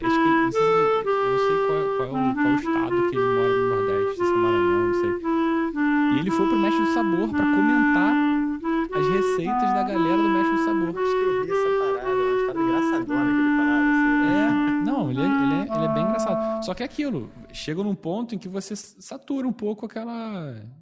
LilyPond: \new Staff \with { instrumentName = "clarinet" } { \time 4/4 \tempo 4 = 115 e'4 a'4 g'2 | c'8 d'8 e'8 f'8 g'2 | f'2 e'4 d'4 | e'2 d'2~ |
d'8 e'8 fis'4 b4 e'4~ | e'4 fis'4 g'4 fis'4 | e'4 d'2.~ | d'4 cis'4 a2 | }